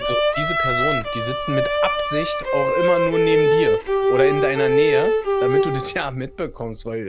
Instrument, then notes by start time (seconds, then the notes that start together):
violin
0.00 D5
0.33 E5
1.03 D5
2.44 C5
3.10 A4
3.86 G4
4.54 A4
5.23 G4